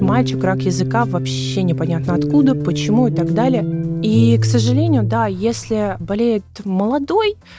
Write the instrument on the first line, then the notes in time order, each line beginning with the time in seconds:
tuba
0.00 C3
2.07 D3
3.10 E3
4.12 A2